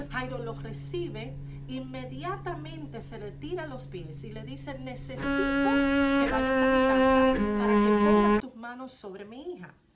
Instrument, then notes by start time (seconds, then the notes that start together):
cello
0.00 C#3
5.22 C#4
6.30 C4
7.37 G#3